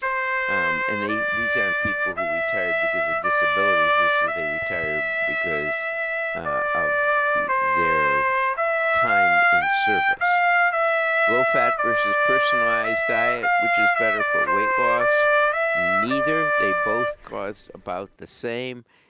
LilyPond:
\new Staff \with { instrumentName = "trumpet" } { \time 4/4 \tempo 4 = 112 c''2 d''2 | e''2 d''2 | e''1 | d''2 c''2 |
e''4 f''4 g''4 f''4 | e''2 d''2 | e''4 f''4 e''8 d''8 c''4 | d''4 e''4 d''2 | }